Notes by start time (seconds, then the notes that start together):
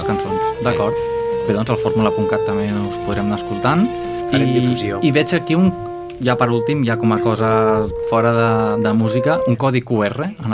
0.00 G4
0.27 A4
0.55 A#4
1.66 A4
2.70 F4
6.26 A#4
6.84 F4
7.36 A4
7.88 A#4
9.00 C5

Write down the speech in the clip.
Les cançons, d'acord. Bé, doncs al fórmula.cat també us podrem anar escoltant. Farem I, difusió. I veig aquí un, ja per últim, ja com a cosa fora de, de música, un codi QR en